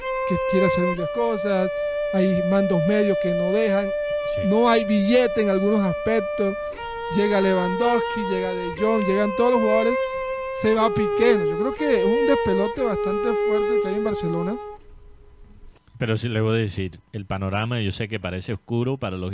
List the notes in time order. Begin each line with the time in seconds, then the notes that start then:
0.00 C5
0.97 D5
6.76 A#4
8.76 C5
10.77 G#4
11.76 A#4
12.76 G#4